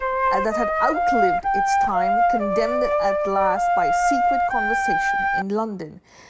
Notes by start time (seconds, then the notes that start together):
0.00 C5
0.49 D#5
0.93 F5
1.43 G5
1.92 F5
2.39 D5
3.55 F5
4.49 G5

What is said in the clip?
uh, that had outlived its time, condemned at last by secret conversation in London